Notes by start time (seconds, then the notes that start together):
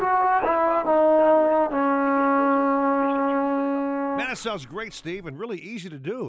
0.00 F#4
0.44 E4
0.85 D#4
1.70 C#4